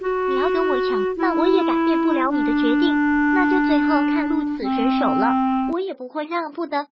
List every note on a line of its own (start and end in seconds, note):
0.00 1.15 F#4
1.16 2.28 E4
2.28 4.59 D4
4.60 5.73 C4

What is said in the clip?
你要跟我抢，那我也改变不了你的决定，那就最后看鹿死谁手了。我也不会让步的。